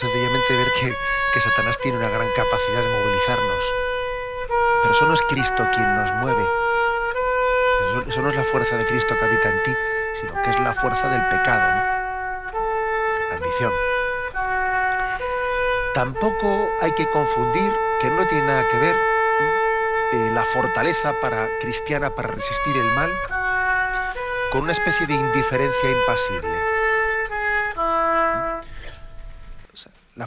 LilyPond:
\new Staff \with { instrumentName = "oboe" } { \time 4/4 \tempo 4 = 67 b'4 cis''4 b'2~ | b'4 ais'4 fis'4 ais'4 | b'4 a'2~ a'8 g'8 | fis'2 a'4 b'4 |
fis'4 b'4 a'2~ | a'1~ | a'4 cis''4 fis'4 b'8 gis'8 | a'8 b'4 a'4 gis'8 e'4 | }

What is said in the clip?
sencillamente ver que, que Satanás tiene una gran capacidad de movilizarnos. Pero eso no es Cristo quien nos mueve. Eso, no es la fuerza de Cristo que habita en ti, sino que es la fuerza del pecado, ¿no? la ambición. Tampoco hay que confundir, que no tiene nada que ver, eh, la fortaleza para, cristiana para resistir el mal con una especie de indiferencia impasible. La